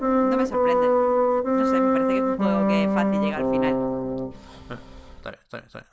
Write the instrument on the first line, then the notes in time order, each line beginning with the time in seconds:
bassoon
0.00 C4
0.50 B3
1.43 C4
2.38 G3
3.34 C3